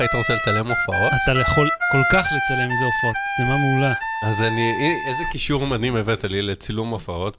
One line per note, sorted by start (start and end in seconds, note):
0.00 0.65 E5
0.68 0.91 F5
0.91 1.33 G5
1.33 1.78 E5
1.80 2.23 F5
2.23 2.68 G5
2.69 3.13 A5
3.13 4.00 G5
4.00 5.33 A5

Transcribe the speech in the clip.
היית רוצה לצלם הופעות? אתה יכול כל כך לצלם עם זה עופות, מצלמה מעולה. אז אני, איזה קישור מדהים הבאת לי לצילום הופעות.